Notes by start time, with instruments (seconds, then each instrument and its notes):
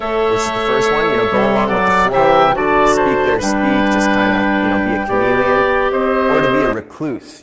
0.00 bassoon A3, clarinet A4, oboe C#5, flute E5
1.31 bassoon G3
1.66 bassoon F#3, oboe D5, flute F#5
2.11 bassoon E3, clarinet G4, oboe E5, flute G5
2.52 bassoon D3, clarinet F#4, oboe D5, flute A5
2.96 oboe C5
3.37 bassoon G3, clarinet D4, oboe B4, flute G5
5.06 bassoon B3, clarinet G4, oboe D5
5.91 bassoon C4, oboe C5, flute D#5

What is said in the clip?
which is the first one. You know, go along with the flow, speak there, speak, just kind of you know be a chameleon, or to be a recluse.